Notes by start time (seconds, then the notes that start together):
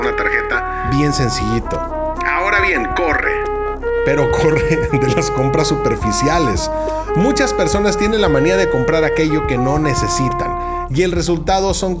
0.00 G#4
0.52 F#4
1.64 E4
1.90 D#4
2.16 F4
2.74 F#4
3.23 G#4
3.82 A#4
4.89 G#4
6.00 F4
6.56 D#4
7.06 G#4
8.17 A#4
9.29 G#4
9.55 F#4
9.82 F4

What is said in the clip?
una tarjeta bien sencillito. Ahora bien, corre. Pero corre de las compras superficiales. Muchas personas tienen la manía de comprar aquello que no necesitan y el resultado son